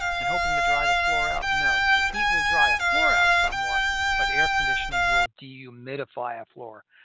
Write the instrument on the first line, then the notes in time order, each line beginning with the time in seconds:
violin
0.00 F5
1.41 G5
2.14 G#5
2.79 F5
3.51 G5
4.91 F5